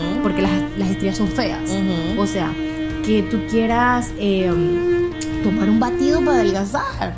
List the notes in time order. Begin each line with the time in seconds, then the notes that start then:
0.00 D4
0.70 D#4
4.38 F4
5.11 D#4
5.85 F4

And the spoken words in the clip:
porque las, las, estrías son feas. O sea, que tú quieras em, tomar un batido para adelgazar.